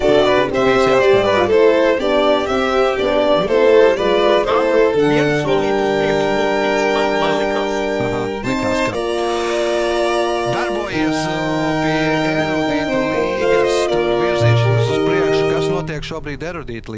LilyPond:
<<
  \new Staff \with { instrumentName = "violin" } { \time 4/4 \tempo 4 = 121 d''4 e''4 d''4 c''4 | d''4 e''4 d''4 c''4 | d''4 c''4 fis''4 g''4~ | g''1~ |
g''4 a''4 ais''2~ | ais''2 g''2~ | g''2. f''8 dis''8 | d''2 dis''2 | }
  \new Staff \with { instrumentName = "violin" } { \time 4/4 a'8 b'8 c''4. b'8 a'4 | g'2. a'4 | b'4 a'2 ais'4~ | ais'1~ |
ais'4 c''4 d''2~ | d''2 ais'2~ | ais'2 c''2 | ais'1 | }
  \new Staff \with { instrumentName = "horn" } { \time 4/4 fis'4 g'4.~ g'16 f'16 e'4 | d'4 c'4 d'4 e'4 | f'4 e'4 d'2~ | d'1~ |
d'4 dis'4 f'2~ | f'2 dis'2~ | dis'2. f'4~ | f'4. g'16 gis'16 g'2 | }
  \new Staff \with { instrumentName = "tuba" } { \time 4/4 d'4 c'4 g4 a4 | b4 c'4 b4 a4 | gis4 a4 d4 g4~ | g1~ |
g4 c'4 ais2~ | ais2 dis2~ | dis4 dis'8 d'8 c'8 ais8 a4 | ais4 ais,4 dis2 | }
>>